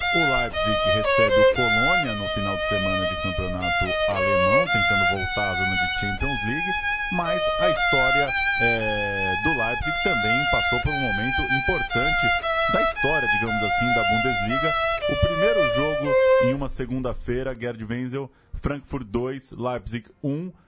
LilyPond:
\new Staff \with { instrumentName = "violin" } { \time 4/4 \tempo 4 = 116 f''4 dis''4 cis''8 c''8 f''4 | dis''2. f''8 dis''8 | cis''4 f''4 fis''2 | gis''2 dis''4 f''4 |
g''4 gis''2 f''4~ | f''4 g''2 f''4 | e''4 gis''4 f''2 | e''4 d''2 c''4 | }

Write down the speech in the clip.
O Leipzig recebe o Colônia no final de semana de campeonato alemão, tentando voltar à zona de Champions League mas a história é, do Leipzig também passou por um momento importante da história, digamos assim, da Bundesliga. O primeiro jogo em uma segunda-feira, Gerd Wenzel, Frankfurt 2, Leipzig 1,